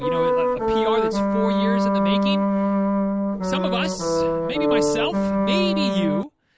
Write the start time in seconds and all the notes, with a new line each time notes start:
0.00 B3
0.58 A3
1.11 G3
3.39 F#3
3.98 E3
4.52 D3
5.11 G3